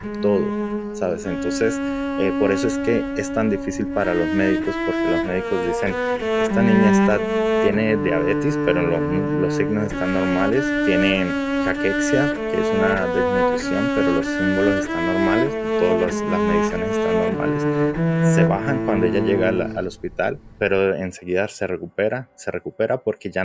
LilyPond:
\new Staff \with { instrumentName = "cello" } { \time 4/4 \tempo 4 = 97 gis2 cis'2~ | cis'2~ cis'8 dis'4 e'8~ | e'8 ais4 b8 a8 g4 a8~ | a8 d2.~ d8 |
cis'4 d'4 cis'4 d'4 | a4 b4 cis'4 d'4 | e'4 a4 gis4 a4 | d4 e4 a,2 | }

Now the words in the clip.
todo, ¿sabes? Entonces, eh, por eso es que es tan difícil para los médicos, porque los médicos dicen, esta niña está tiene diabetes, pero los, signos están normales. Tiene caquexia, que es una desnutrición, pero los símbolos están normales, todas las mediciones están normales. Se bajan cuando ella llega al hospital, pero enseguida se recupera, se recupera porque ya